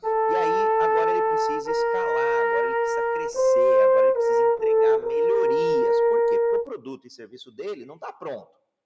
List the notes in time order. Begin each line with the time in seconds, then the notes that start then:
0.02 A4
1.65 A#4
3.34 C5
4.15 A#4
4.59 A4
5.02 A#4